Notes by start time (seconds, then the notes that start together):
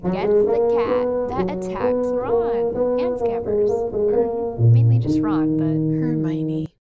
0.03 F#3
0.21 G#3
0.46 A#3
0.87 B3
1.36 F#3
1.80 B3
2.28 A#3
2.74 B3
3.20 A#3
3.46 G#3
3.68 A#3
3.92 G#3
4.12 A#3
4.57 A#2
5.04 D#3